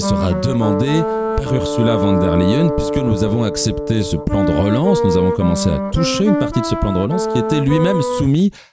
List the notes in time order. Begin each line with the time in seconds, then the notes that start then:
0.00 G3
0.29 F#3
0.58 D3
0.85 A3
1.43 D3
4.27 D4
4.82 A#3
5.37 G3
5.94 C4
6.24 D4
6.51 E4
7.08 A3
7.67 B3